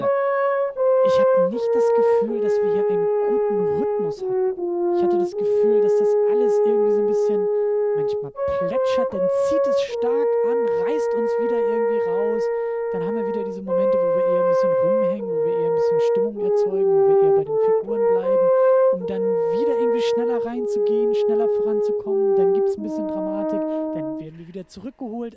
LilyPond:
\new Staff \with { instrumentName = "horn" } { \time 4/4 \tempo 4 = 79 cis''4 c''4 ais'4 gis'4~ | gis'4. fis'8 f'4 gis'4~ | gis'2. cis''8 c''8 | cis''4 ais'2.~ |
ais'2 c''2 | ais'4. gis'8 g'4 a'8 ais'8 | c''4 ais'2 gis'4~ | gis'4 g'4 dis'2 | }